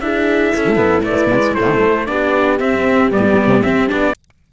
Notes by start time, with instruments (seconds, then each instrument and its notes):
0.00 cello D4, viola E4, horn G#4, trumpet E5
0.54 cello C#4, horn A4
0.75 cello B3
1.03 cello A3, horn B4, trumpet D5
1.30 cello G#3
1.54 cello A3, horn A4, trumpet C5
2.06 cello B3, viola D4, horn G4, trumpet D5
2.59 viola C4, cello C4, trumpet E5
3.11 cello G3, viola B3, trumpet D5
3.62 viola C4, cello C4, trumpet E5
3.87 cello B3, viola D4, trumpet D5